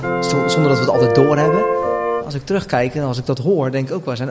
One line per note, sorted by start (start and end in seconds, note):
0.00 0.91 F3
0.00 0.90 C4
0.00 0.90 A4
0.00 0.91 F5
0.91 1.35 A#3
0.91 1.38 A#3
0.91 1.36 F4
0.91 1.34 D5
1.34 1.83 A3
1.34 2.25 F4
1.34 1.79 C5
1.34 2.02 C5
1.82 2.28 A#3
1.82 2.26 D5
2.02 2.24 A#4